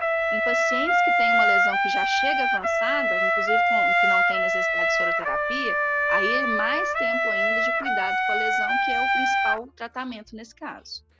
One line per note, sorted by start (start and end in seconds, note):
0.00 0.87 E5
0.87 1.72 F5
1.72 2.58 G5
2.62 3.47 E5
3.47 4.33 F5
4.33 5.20 E5
5.24 6.94 D5
6.94 7.81 E5
7.84 8.68 F#5
8.68 9.55 G5